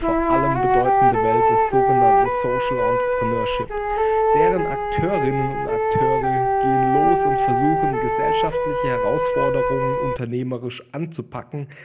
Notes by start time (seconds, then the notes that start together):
0.02 E4
0.55 F#4
0.84 G4
1.13 A4
1.70 G4
2.24 B4
3.69 G#4
3.97 A4
4.55 G#4
5.68 A4
6.23 G4
7.92 A4
8.50 B4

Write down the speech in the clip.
vor allem bedeutende Welt des sogenannten Social Entrepreneurship. Deren Akteurinnen und Akteure gehen los und versuchen, gesellschaftliche Herausforderungen unternehmerisch anzupacken,